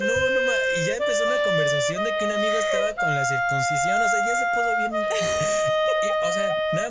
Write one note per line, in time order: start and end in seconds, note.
0.00 0.97 C5
0.98 1.94 D5
1.94 2.92 D#5
2.96 4.90 F5
4.90 6.87 D#5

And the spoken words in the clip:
no, no, y ya empezó una conversación de que un amigo estaba con la circuncisión, o sea, ya se puso bien, o sea, nada